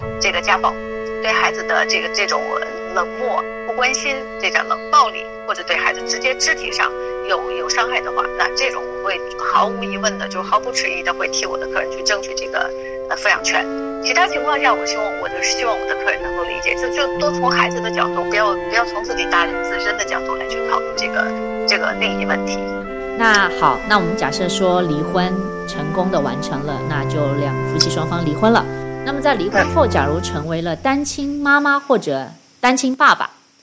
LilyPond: <<
  \new Staff \with { instrumentName = "trumpet" } { \time 4/4 \tempo 4 = 63 e''1~ | e''2 fis''4 d''4~ | d''2. e''4~ | e''2. f''4 |
g''4 a''2. | g''8 f''8 e''4 f''2 | e''2 d''2 | c''2 g'4 a'4 | }
  \new Staff \with { instrumentName = "horn" } { \time 4/4 cis''1~ | cis''2. b'4~ | b'2. c''4~ | c''2 e''4 d''4 |
c''1 | b'4 c''2 b'4 | g'4 a'2 g'8 d'8 | e'2. f'4 | }
  \new Staff \with { instrumentName = "viola" } { \time 4/4 a'1~ | a'2 fis'2~ | fis'2 g'2~ | g'2 a'2 |
g'4 f'2.~ | f'4 g'4 a'4 d'4 | c'2. b4 | g2 c'2 | }
  \new Staff \with { instrumentName = "double bass" } { \time 4/4 a1~ | a2 ais4 b4~ | b2 g4 c'4~ | c'2 cis'4 d'4 |
e'4 f'4 f4 f'8 e'8 | d'4 c'8 ais8 a4 g4 | c'8 b8 a8 g8 f4 g4 | c2. f,4 | }
>>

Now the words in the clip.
这个家暴，对孩子的这个这种冷漠、不关心，这叫冷暴力。或者对孩子直接肢体上有有伤害的话，那这种我会毫无疑问的，就毫不迟疑的会替我的客人去争取这个呃抚养权。其他情况下，我希望我就是希望我的客人能够理解，就就多从孩子的角度，不要不要从自己大人自身的角度来去考虑这个这个利益问题。那好，那我们假设说离婚成功的完成了，那就两夫妻双方离婚了。那么在离婚后，假如成为了单亲妈妈或者单亲爸爸。